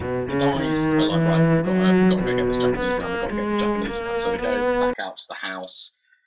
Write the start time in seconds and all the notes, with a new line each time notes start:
0.00 B2
0.28 C#3
0.56 D#3
1.10 E3
1.64 F#3
2.20 B2
2.75 B3
3.01 A#3
3.30 G#3
3.87 A#3
4.39 B3